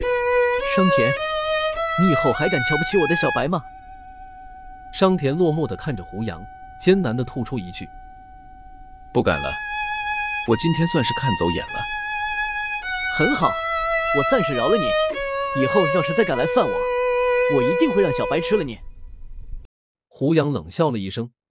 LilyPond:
\new Staff \with { instrumentName = "violin" } { \time 4/4 \tempo 4 = 103 b'4 cis''4 dis''4 e''4 | fis''4 gis''4 fis''2~ | fis''1~ | fis''1 |
gis''2 ais''2 | gis''2 fis''4 e''4~ | e''4 dis''4 cis''2 | b'1 | }